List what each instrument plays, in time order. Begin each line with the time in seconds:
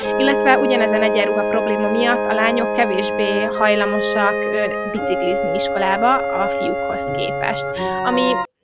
0.00 tuba G#3, trombone D#4, horn C5, trumpet G#5
3.53 trombone G#4, trumpet D#5
4.95 tuba C#4, horn C#5, trumpet F5
7.07 tuba C#3
7.76 tuba F#3, trombone F#4, trumpet A#5
8.11 trombone F4